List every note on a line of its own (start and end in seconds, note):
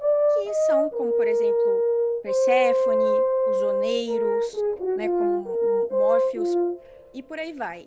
0.00 0.45 D5
0.46 0.91 D#5
0.92 2.25 A#4
2.25 4.07 C5
4.07 4.52 A#4
4.53 4.76 G#4
4.79 4.99 F#4
4.99 5.45 F4
5.45 5.90 A#4
5.90 6.35 C5
6.35 6.80 F4